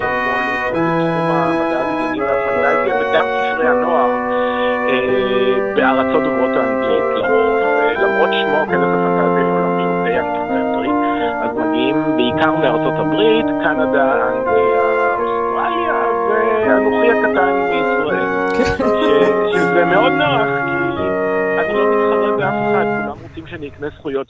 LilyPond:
<<
  \new Staff \with { instrumentName = "trumpet" } { \time 4/4 \tempo 4 = 83 dis''4 gis''2 e''4 | fis''4 d''2. | e''2 f''4 g''4 | f''1 |
g''1 | f''4 cis''2 dis''4 | f''4 fis''4 dis''4 f''4~ | f''4 dis''2 f''4 | }
  \new Staff \with { instrumentName = "horn" } { \time 4/4 b'2. cis''4~ | cis''4 b'2. | c''2. ais'4 | a'2 ais'2~ |
ais'2. c''4~ | c''4 ais'2 gis'4~ | gis'4 ais'4 gis'4. fis'8 | gis'8 f'8 ais'4 gis'2 | }
  \new Staff \with { instrumentName = "trombone" } { \time 4/4 fis'4 e'2 gis'4 | fis'2. g'4~ | g'2 c'8 d'8 e'4 | c'2 d'8 dis'8 f'8 d'8 |
dis'1 | f'2. dis'4 | cis'8 c'8 cis'4 c'4 cis'4~ | cis'2 c'4 gis4 | }
  \new Staff \with { instrumentName = "tuba" } { \time 4/4 b4 e4 e'8 dis'8 cis'8 b8 | ais4 b2 g4 | c'4. ais8 a4 g4 | f2 ais8 c'8 d'8 ais8 |
dis'4 dis4 dis'8 d'8 c'8 ais8 | a4 ais2 c'4 | cis'4 fis4 gis8 fis8 f8 dis8 | cis4 fis4 gis4 cis4 | }
>>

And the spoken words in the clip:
המו"לות בתחום המדע הבדיוני והפנטזיה, וגם ספרי הנוער. אה, בארצות דוברות האנגלית, לרוב, למרות שמו, כנס הפנטזיה העולמי הוא די אנגלוצנטרי, אז מגיעים בעיקר מארצות הברית, קנדה, אנגליה, אוסטרליה, ואנוכי הקטן מישראל. כן. ש, שזה מאוד נוח, כי... אני לא מתחרה באף אחד, כולם רוצים שאני אקנה זכויות